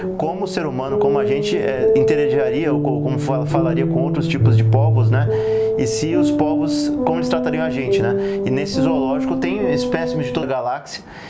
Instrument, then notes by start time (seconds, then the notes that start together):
tuba
0.00 F#3
0.88 G#3
1.79 A3
2.62 D3
3.50 E3
4.38 A2
5.25 A3
6.11 D4
6.97 B3
7.85 G3
8.72 C4
9.60 B3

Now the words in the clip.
como o ser humano, como a gente é, interagiria ou como falaria com outros tipos de povos, né? E se os povos, como eles tratariam a gente, né? E nesse zoológico tem espécimes de toda a galáxia